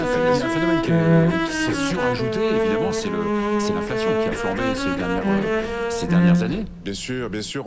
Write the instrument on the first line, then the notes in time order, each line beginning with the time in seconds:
cello
0.00 B3
0.42 E4
0.87 E3
1.30 E4
1.50 D#4
1.72 C#4
1.95 B3
2.16 A3
3.03 G#3
3.88 A3
4.35 A#3
4.57 C4
4.77 C#4
5.00 A#3
5.22 G3
5.42 A3
5.64 A#3
6.07 F3